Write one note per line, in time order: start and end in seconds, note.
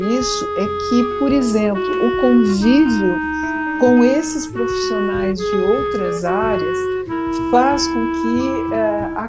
0.00 1.70 G#4
1.71 2.57 F#4
2.58 4.50 D#4
4.52 5.35 F#4
5.35 6.21 G#4
6.23 7.05 F#4
7.05 9.19 E4